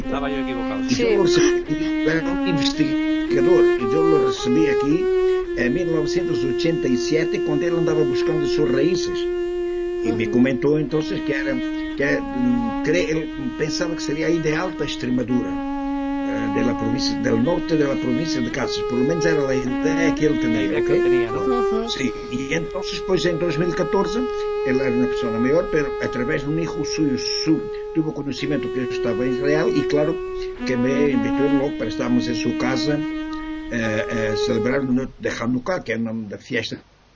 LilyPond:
\new Staff \with { instrumentName = "viola" } { \time 4/4 \tempo 4 = 55 c'4 f'8 dis'8 cis'8 dis'8 f'8 g'8 | gis'8 fis'8 f'2.~ | f'2 dis'4 cis'4 | dis'2 cis'2 |
dis'4 gis'4 cis'8 dis'8 f'8 g'8 | gis'1~ | gis'2 fis'2 | b8 cis'8 dis'2 gis'4 | }